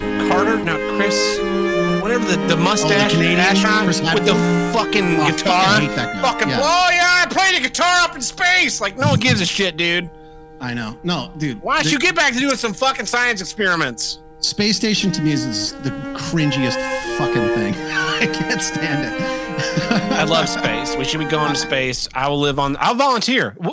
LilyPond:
<<
  \new Staff \with { instrumentName = "violin" } { \time 4/4 \tempo 4 = 88 gis'4 c''4 d''4 dis''4~ | dis''2 f''4 g''4 | f''2 g''2~ | g''1~ |
g''1~ | g''1 | gis''2 g''2~ | g''4 f''2 g''4 | }
  \new Staff \with { instrumentName = "violin" } { \time 4/4 dis'4 gis'2 ais'4 | gis'4 ais'4 gis'4 g'4 | c''4 ais'2.~ | ais'1~ |
ais'1~ | ais'1 | c''4 d''4 ais'2 | c''2 ais'2 | }
  \new Staff \with { instrumentName = "viola" } { \time 4/4 c'4 dis'4 f'4 dis'8 cis'8 | c'4 dis'4 d'4 dis'4~ | dis'4 d'4 dis'2~ | dis'1~ |
dis'1~ | dis'1~ | dis'4 f'4 dis'2~ | dis'2 d'4 ais4 | }
  \new Staff \with { instrumentName = "cello" } { \time 4/4 gis,4 gis4 g8 f8 g4 | gis4 g4 f4 dis4 | gis4 ais4 dis2~ | dis1~ |
dis1~ | dis2 dis'4 cis'4 | c'4 ais4 dis4 dis'8 d'8 | c'8 ais8 gis4 ais4 dis4 | }
>>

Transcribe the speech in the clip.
Carter, now Chris, whatever the the oh, mustache Canadian astronaut Chris with the fucking Oh, guitar, fucking hate that guy. fucking Yeah. Oh yeah, I played a guitar up in space. Like no one gives a shit, dude. I know. No, dude. Why don't the- you get back to doing some fucking science experiments? Space Station to me is, the cringiest fucking thing. I can't stand it. I love space. We should be going to space. I will live on. I'll volunteer.